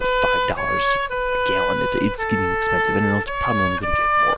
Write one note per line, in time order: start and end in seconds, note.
0.00 0.54 B4
0.56 1.09 C#5
1.09 2.17 B4
2.17 3.26 A4
3.26 3.81 C#5
3.82 4.36 D5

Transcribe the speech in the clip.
of five dollars a gallon. It's it's getting expensive, and it's probably only going to get more